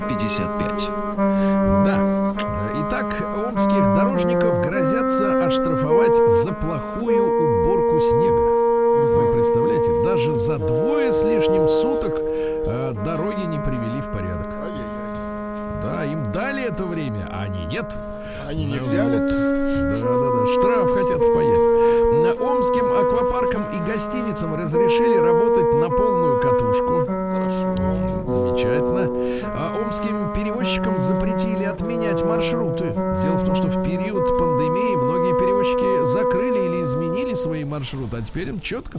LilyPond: \new Staff \with { instrumentName = "bassoon" } { \time 4/4 \tempo 4 = 51 gis4 g4 gis4 g8 f8 | c'4 ais8 gis8 ais2~ | ais4 dis2 gis4~ | gis1 |
cis'4 b4 ais4 b4 | gis4 ais4 b4 fis4 | b,4 gis4 fis4 e4 | fis4 b2. | }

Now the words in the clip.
55. Да. Э, Итак, омских дорожников грозятся оштрафовать за плохую уборку снега. Вы представляете, даже за двое с лишним суток э, дороги не привели в порядок. Ай-яй-яй. Да, им дали это время, а они нет. Они не Ну, взяли. вот. Да, да, да. Штраф хотят впаять. На омским аквапаркам и гостиницам разрешили работать на полную катушку. Хорошо. Замечательно. А омским перевозчикам запретили отменять маршруты. Дело в том, что в период пандемии многие перевозчики закрыли или изменили свои маршруты, а теперь им четко